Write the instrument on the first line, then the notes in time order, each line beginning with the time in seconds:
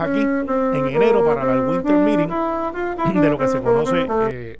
bassoon
0.00 C#4
0.46 C4
0.93 A#3
1.39 C4
1.83 D4
2.28 E4
2.73 F4
2.97 E4
3.13 D4
3.38 C4
3.64 A#3
3.84 C4
4.07 A3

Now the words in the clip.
aquí en enero para la Winter Meeting de lo que se conoce eh,